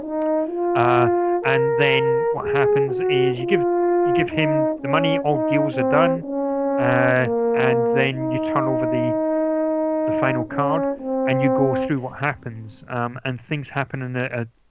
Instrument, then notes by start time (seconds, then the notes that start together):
horn
0.00 D#4
0.47 F4
1.42 A#4
2.40 G#4
2.87 F#4
3.38 F4
4.29 D#4
4.77 C#4
5.25 D#4
5.71 C4
6.21 C#4
7.16 A#3
8.09 D#4
10.49 C#4
10.97 C4